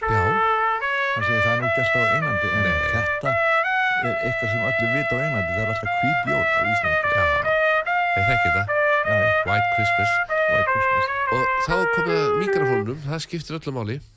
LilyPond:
\new Staff \with { instrumentName = "trumpet" } { \time 4/4 \tempo 4 = 149 a'2 cis''4 d''4 | e''4. d''2~ d''8 | e''4 fis''4 e''2~ | e''2~ e''8 f''4 e''8~ |
e''8 f''8 dis''8 d''4 dis''4 f''8~ | f''4. d''4 dis''4 f''8~ | f''4. dis''4 c''4 cis''8 | c''4 ais'4 gis'4 g'4 | }